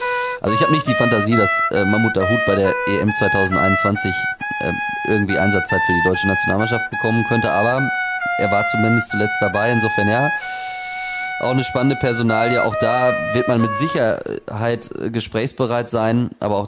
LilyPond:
\new Staff \with { instrumentName = "trumpet" } { \time 4/4 \tempo 4 = 137 b'4 cis''4 dis''4 e''4 | fis''4 dis''4 b'4 gis''4 | e''4 fis''4 gis''2 | fis''4 a''4 gis''4 fis''8. gis''16~ |
gis''4.~ gis''16 fis''4 f''4~ f''16~ | f''8. fis''4 gis''2 fis''16~ | fis''1 | f''4 dis''2 cis''4 | }